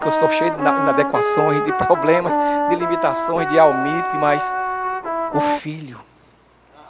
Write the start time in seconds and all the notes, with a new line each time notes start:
0.01 D#4
0.58 C#4
1.13 G#4
1.68 F#4
1.93 E4
2.28 D4
2.79 E4
3.37 F#4
5.04 E4
5.31 D4